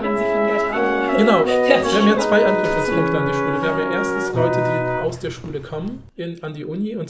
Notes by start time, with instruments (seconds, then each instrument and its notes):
0.00 tuba C#4, trombone E4, horn G#4, trumpet E5
0.70 tuba A#3, trombone C#4, horn F#4, trumpet F#5
1.08 trumpet E5
1.43 tuba B3, trombone B3, trumpet D#5
1.80 tuba A#3, trombone C#4, trumpet C#5
2.16 tuba G#3, trombone D#4, horn G#4, trumpet B4
2.51 tuba F#3
2.88 tuba E3, trombone C#4
3.26 tuba C#3
3.61 tuba F#3, horn F#4, trumpet A#4
4.33 tuba B2, trombone D#4, trumpet B4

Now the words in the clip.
wenn sie von Gaetano Genau, wir haben ja zwei Anknüpfungspunkte an die Schule. Wir haben ja erstens Leute, die aus der Schule kommen in, an die Uni und